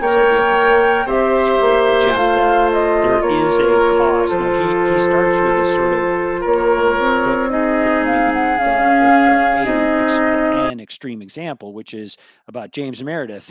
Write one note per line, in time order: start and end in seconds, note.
0.00 1.05 A#3
0.00 1.07 A#4
0.00 1.05 C#5
0.00 1.08 G5
1.05 1.58 C4
1.05 2.14 G4
1.05 3.20 C5
1.05 2.15 E5
1.60 2.13 A#3
2.14 3.21 A3
2.14 7.49 F4
2.14 2.70 F5
2.72 3.21 D#5
3.21 4.28 A#3
3.21 4.28 A#4
3.21 4.28 C#5
4.28 6.45 F3
4.28 6.40 A4
4.28 6.44 C5
6.40 6.98 A#3
6.40 7.48 A#4
6.40 7.50 C#5
6.98 8.58 C4
7.49 8.56 D#4
7.49 10.70 G#4
7.49 8.04 D#5
8.05 8.32 F5
8.33 8.57 F#5
8.57 9.63 C#4
8.57 9.65 C#4
8.57 9.64 F5
9.63 10.70 C4
9.63 10.70 D#4
9.63 10.70 D#5